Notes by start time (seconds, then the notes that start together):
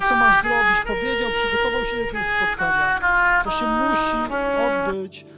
0.00 G4
0.43 G#4
0.85 A#4
2.14 G#4
2.57 F#4
3.01 F4
3.44 D#4
4.29 C#4